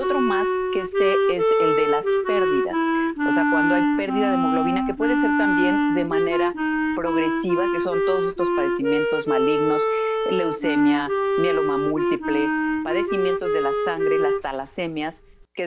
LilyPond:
\new Staff \with { instrumentName = "clarinet" } { \time 4/4 \tempo 4 = 133 fis'2 g'4 a'4~ | a'8 g'8 fis'4 e'4 d'4~ | d'4 c'2 d'4~ | d'4. g'8 f'8 dis'4 e'8~ |
e'8 f'4 g'4 f'4 ais'8~ | ais'8 a'2. d'8~ | d'8 g'2 f'8 dis'4~ | dis'8 f'8 g'8. gis'4~ gis'16 g'4 | }